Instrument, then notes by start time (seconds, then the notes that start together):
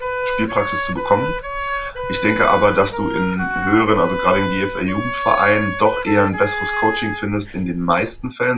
oboe
0.00 B4
0.48 C#5
0.96 B4
1.42 C#5
1.95 B4
2.92 A#4
3.37 F#4
3.86 B4
4.86 C#5
5.83 B4
6.05 A4
6.32 G#4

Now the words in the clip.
Spielpraxis zu bekommen. Ich denke aber, dass du in höheren, also gerade in GFL-Jugendvereinen, doch eher ein besseres Coaching findest in den meisten Fällen.